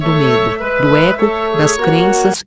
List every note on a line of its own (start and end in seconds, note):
0.00 0.60 A3
0.00 0.60 A4
0.00 0.58 C#5
0.00 1.75 E5
0.59 1.18 G#3
0.59 1.17 B4
0.59 1.19 B4
1.17 1.76 A3
1.17 1.48 A4
1.17 2.34 C#5
1.50 1.78 G#4
1.76 2.34 A#3
1.76 2.34 F#4
1.76 2.34 F#5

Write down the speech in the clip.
do medo, do ego, das crenças